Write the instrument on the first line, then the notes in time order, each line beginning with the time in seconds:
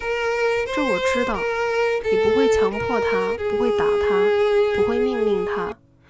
violin
0.00 A#4
0.66 C5
1.33 A#4
2.03 A4
2.72 A#4
3.37 G#4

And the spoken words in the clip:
这我知道，你不会强迫他，不会打他，不会命令他，